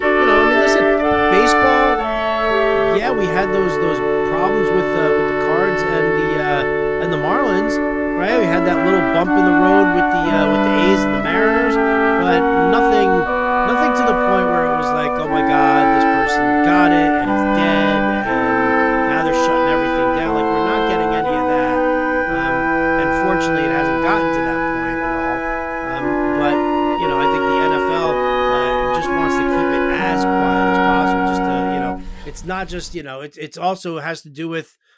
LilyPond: <<
  \new Staff \with { instrumentName = "flute" } { \time 4/4 \tempo 4 = 60 d''8 e''8 fis''4 e''4 d''4~ | d''1~ | d''16 e''4 fis''4 e''4.~ e''16~ | e''16 fis''4 d''2 g''8.~ |
g''16 fis''4 g''2~ g''8.~ | g''16 fis''4. g''2~ g''16 | gis''2~ gis''8 ais''4. | gis''2 fis''2 | }
  \new Staff \with { instrumentName = "oboe" } { \time 4/4 a'4 d''4 cis''4 a'4~ | a'1~ | a'8. g'8 fis'4 b'4 a'8 g'16~ | g'16 fis'2. a'8.~ |
a'4~ a'16 b'4 a'4 b'8.~ | b'16 c''4 b'2~ b'8.~ | b'2. ais'4 | dis''4 cis''8 b'8 ais'2 | }
  \new Staff \with { instrumentName = "clarinet" } { \time 4/4 fis'8 g'8 a'4. g'8 fis'4~ | fis'1~ | fis'16 e'4 d'2 cis'8.~ | cis'4~ cis'16 b2 e'8.~ |
e'16 d'2 e'4.~ e'16~ | e'4~ e'16 dis'4 e'4.~ e'16~ | e'2 f'4 fis'4~ | fis'4 f'4 cis'2 | }
  \new Staff \with { instrumentName = "bassoon" } { \time 4/4 d'2 a4 d4~ | d2.~ d16 d'8.~ | d'16 cis'4 d'4 g4 a8.~ | a16 ais4 b2 cis'8.~ |
cis'16 d'4 g4 c'4 b8.~ | b16 a4 b4 e4.~ e16~ | e4 e'4 d'4 cis'4 | b4 cis'4 fis2 | }
>>